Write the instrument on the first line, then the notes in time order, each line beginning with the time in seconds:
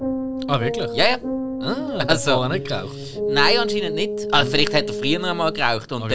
tuba
0.00 C4
0.57 A#3
1.23 C4
1.85 C#4
2.48 C#3
3.14 G#3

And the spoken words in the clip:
Ah, wirklich? Ja, ja. Ah, das Also- also, war nicht geraucht. Nein, anscheinend nicht. Also vielleicht hat er früher einmal geraucht und Okay.